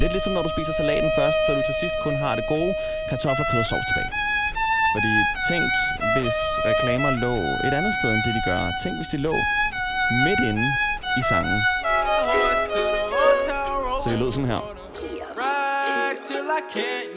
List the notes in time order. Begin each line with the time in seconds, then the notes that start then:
0.00 D#5
3.27 E5
3.68 F#5
4.11 G#5
4.55 A5
4.96 G#5
5.35 F#5
6.00 E5
6.23 D#5
6.98 E5
7.16 F#5
9.31 G#5
9.71 F#5
10.55 G#5
11.02 F#5
11.22 E5
11.43 F#5
11.83 E5
12.05 D#5
12.26 E5
12.68 D#5
13.11 C#5